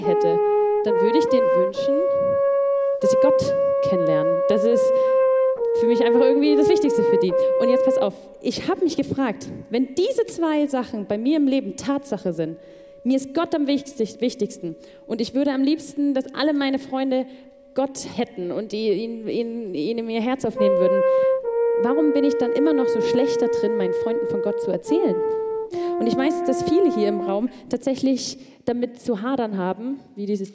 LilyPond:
\new Staff \with { instrumentName = "horn" } { \time 4/4 \tempo 4 = 70 gis'4 ais'8 c''8 cis''4. c''8 | cis''4. c''4 ais'4 gis'8 | ais'8 c''4 cis''2~ cis''8~ | cis''1~ |
cis''1~ | cis''1 | c''4 ais'2.~ | ais'4 a'4 f'2 | }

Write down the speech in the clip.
hätte, dann würde ich denen wünschen, dass sie Gott kennenlernen. Das ist für mich einfach irgendwie das Wichtigste für die. Und jetzt pass auf, ich habe mich gefragt, wenn diese zwei Sachen bei mir im Leben Tatsache sind, mir ist Gott am wichtigsten und ich würde am liebsten, dass alle meine Freunde Gott hätten und die ihn, ihn, ihn in ihr Herz aufnehmen würden, warum bin ich dann immer noch so schlecht da drin, meinen Freunden von Gott zu erzählen? Und ich weiß, dass viele hier im Raum tatsächlich damit zu hadern haben, wie dieses